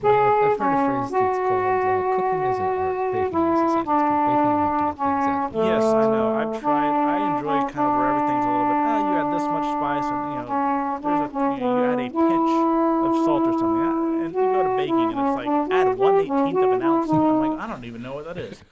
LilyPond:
\new Staff \with { instrumentName = "saxophone" } { \time 4/4 \tempo 4 = 109 gis'4 cis'4 fis'2~ | fis'2 e'4 d'4~ | d'4 cis'4 a2 | d'4. cis'8 d'2~ |
d'2. cis'4 | d'8 cis'8 b4 e'2~ | e'2 fis'4 e'8 cis'8 | d'8 fis'8 g'8 cis'8 fis'8 e'8 dis'4 | }